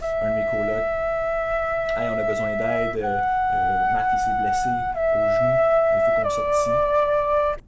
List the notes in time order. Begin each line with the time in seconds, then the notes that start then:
0.00 E5
3.00 F#5
4.94 E5
6.23 D5